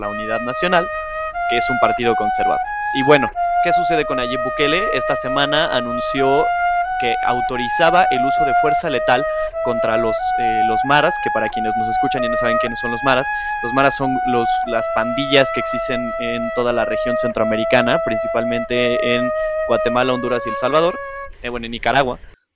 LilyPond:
\new Staff \with { instrumentName = "flute" } { \time 4/4 \tempo 4 = 90 dis''2 f''4 fis''4 | gis''4 f''4 dis''2~ | dis''4~ dis''16 f''4 fis''4 gis''8 fis''16~ | fis''16 f''4 dis''4 e''4 fis''8.~ |
fis''16 gis''4 fis''4 dis''8. gis''4~ | gis''4 fis''4 e''2~ | e''4 dis''4 e''2 | dis''2 cis''2 | }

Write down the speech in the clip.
la Unidad Nacional, que es un partido conservador. Y bueno, ¿qué sucede con Nayib Bukele? Esta semana anunció que autorizaba el uso de fuerza letal contra los, eh, los maras, que para quienes nos escuchan y no saben quiénes son los maras, los maras son los, las pandillas que existen en toda la región centroamericana, principalmente en Guatemala, Honduras y El Salvador, eh, bueno, en Nicaragua.